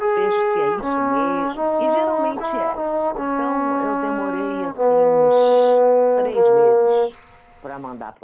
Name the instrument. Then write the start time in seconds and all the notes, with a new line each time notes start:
trombone
0.00 G#4
0.81 C#4
1.55 D#4
2.39 E4
2.75 D#4
3.17 C#4
4.74 B3
6.31 A#3